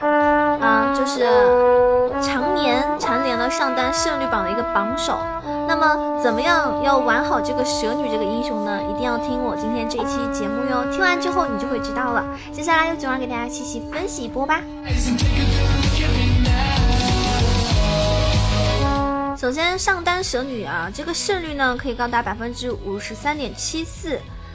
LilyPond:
\new Staff \with { instrumentName = "trombone" } { \time 4/4 \tempo 4 = 99 d'4 cis'4 b4. cis'8 | d'4 e'2.~ | e'4 d'2.~ | d'1~ |
d'8 cis'2.~ cis'8~ | cis'8 d'2.~ d'8~ | d'1~ | d'2. cis'4 | }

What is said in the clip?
啊，就是常年蝉联了上单胜率榜的一个榜首。那么，怎么样要玩好这个蛇女这个英雄呢？一定要听我今天这一期节目哟。听完之后，你就会知道了。接下来由九儿给大家细细分析一波吧。首先，上单蛇女啊，这个胜率呢可以高达百分之五十三点七四。